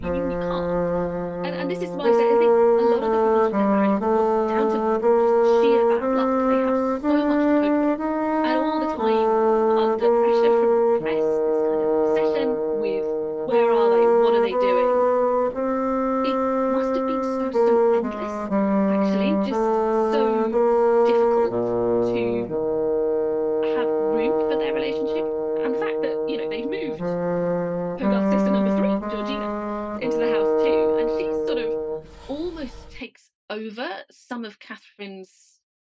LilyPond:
\new Staff \with { instrumentName = "bassoon" } { \time 4/4 \tempo 4 = 60 f2 ais4 a8 g8 | a4 ais4 c'4 d'4 | dis'4 a4 ais4 dis4~ | dis4. ais4 b4 c'8~ |
c'4. ais8 gis8 g4 a8~ | a8 ais4 ais,4 dis4.~ | dis2. f4 | g4 gis4 dis2 | }